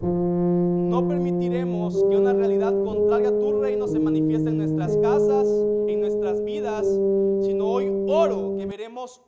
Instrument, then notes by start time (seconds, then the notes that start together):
tuba
0.01 F3
1.92 G3
2.90 G#3
3.86 D#3
4.85 G#3
6.77 G3